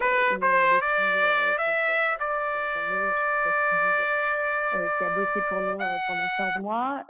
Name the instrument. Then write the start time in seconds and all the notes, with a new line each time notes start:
trumpet
0.00 B4
0.41 C5
0.81 D5
1.58 E5
2.19 D5
5.79 F#5